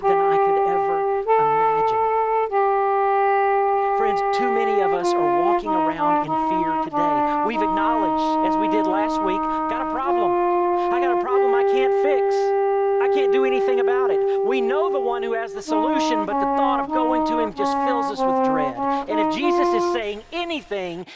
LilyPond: \new Staff \with { instrumentName = "saxophone" } { \time 4/4 \tempo 4 = 96 g'2 a'2 | g'1 | f'4 dis'8 d'8 dis'4 d'4 | dis'1 |
f'2 g'2~ | g'1~ | g'4 dis'4 cis'4 dis'4 | cis'4 c'4 cis'8 dis'8 f'4 | }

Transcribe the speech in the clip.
than I could ever imagine? Friends, too many of us are walking around in fear today. We've acknowledged, as we did last week, got a problem. I got a problem I can't fix. I can't do anything about it. We know the one who has the solution, but the thought of going to him just fills us with dread. And if Jesus is saying anything